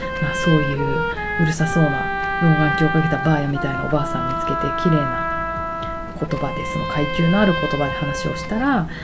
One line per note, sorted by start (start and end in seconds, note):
0.00 0.76 C5
0.76 1.15 A#4
1.15 1.55 G#4
1.58 3.53 G4
3.53 3.93 F4
3.95 6.28 E4
6.28 8.65 C5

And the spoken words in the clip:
まあ、そういううるさそうな老眼鏡をかけたバーヤみたいなおばあさん見つけて綺麗な言葉でその階級のある言葉で話をしたら